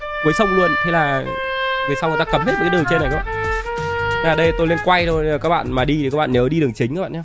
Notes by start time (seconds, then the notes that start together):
0.00 D5
1.24 C5
2.04 A#4
2.26 A4
2.45 G4
2.84 F4
3.02 G4
3.25 A4
3.64 A#4
4.66 G#4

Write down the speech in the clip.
cuối sông luôn. Thế là về sau người ta cấm hết mấy cái đường trên này các bạn. Là đây tôi lên quay thôi. Các bạn mà đi thì các bạn nhớ đi đường chính các bạn nhé.